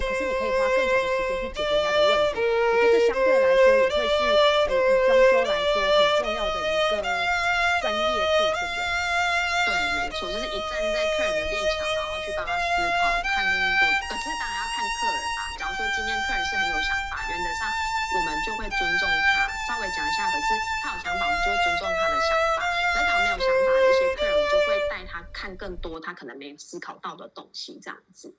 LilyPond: \new Staff \with { instrumentName = "violin" } { \time 4/4 \tempo 4 = 77 c''2 d''4 ais'4 | c''4 d''4 c''4 d''4 | dis''4 f''4 dis''4 f''4~ | f''4 dis''2. |
f''4 g''4 ais''2 | g''2 a''2 | g''4 a''2 f''4 | e''4 f''4 c''4 d''4 | }